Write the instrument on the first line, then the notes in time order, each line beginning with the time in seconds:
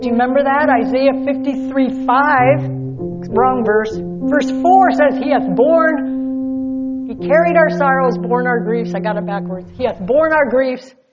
tuba
0.00 B3
0.60 C4
2.37 C3
2.98 F3
3.31 G3
3.61 A3
3.91 F3
4.21 C4
7.18 F3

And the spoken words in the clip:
Do you remember that? Isaiah 53 5. Wrong verse. Verse 4 says, He hath borne, He carried our sorrows, borne our griefs. I got it backwards. He hath borne our griefs,